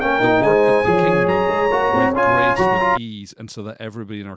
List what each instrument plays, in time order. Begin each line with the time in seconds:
0.00 tuba A#3, trombone C#4, horn A#4, trumpet G5
0.19 tuba D#4, trombone D#4
0.41 tuba G#3, horn C5, trumpet G#5
0.84 tuba F3, trombone G#4, horn C#5
1.27 tuba F#3, trumpet A#5
1.48 tuba G#3
1.70 tuba A#3, trombone F#4
1.93 tuba C4
2.13 tuba C#4, trombone F4, trumpet G#5
2.55 tuba F#3, trombone F#4, trumpet A#5
2.80 trombone F4